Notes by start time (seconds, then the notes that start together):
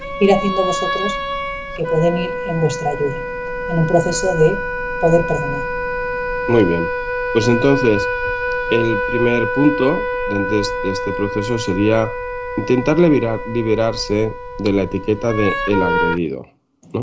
0.00 C#5
1.83 B4
15.27 C#5
15.71 A#4